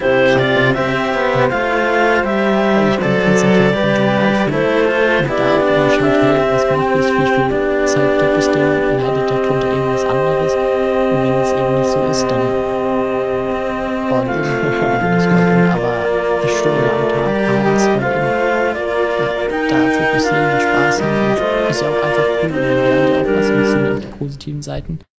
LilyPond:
<<
  \new Staff \with { instrumentName = "clarinet" } { \time 4/4 \tempo 4 = 80 c''8 d''8 e''4 f''4 e''4 | d''2 c''4 d''4 | e''4 g''4 d''2 | dis''1~ |
dis''2. f''4~ | f''4 d''2~ d''8 dis''8 | f''4 d''4 g''4 f''4 | dis''4 d''4 c''4 ais'4 | }
  \new Staff \with { instrumentName = "horn" } { \time 4/4 g'4 c''2.~ | c''4 b'4 a'4 g'4~ | g'1~ | g'1~ |
g'2. f'4 | a'4 ais'2. | c''4 ais'2.~ | ais'8 c''8 ais'4 g'2 | }
  \new Staff \with { instrumentName = "cello" } { \time 4/4 e'8 f'8 g'4 f'4 g'4 | a'4 g'4 e'8 f'8 e'8 d'8~ | d'8 c'4. d'2 | c'1~ |
c'1 | f'2. g'4 | f'2 dis'4 f'4 | g'8 f'4. dis'4 d'4 | }
  \new Staff \with { instrumentName = "cello" } { \time 4/4 c4 c'8 b8 a4 g4 | fis4 g4 a4 b4 | c'2 b2 | c'1 |
c2 c'4 a4 | f4 ais4 a4 g4 | a4 ais4 dis'4 d'4 | g8 a8 ais4 c'4 g4 | }
>>